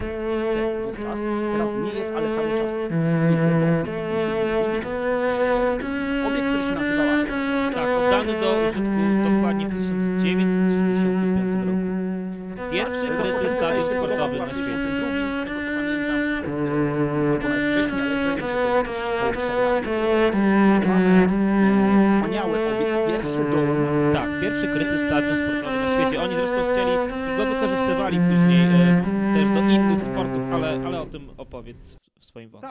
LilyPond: \new Staff \with { instrumentName = "cello" } { \time 4/4 \tempo 4 = 62 a4 gis4 a4 e4 | a4 b4 cis'4 d'8 cis'8 | b8 a8 g4 fis2~ | fis4 b2 cis'4 |
d'4 d4 d'8 cis'8 b8 ais8 | b8 a8 g8 fis8 g4 a4 | d4 d'4. c'8 b4 | c'4 f4 g4 c4 | }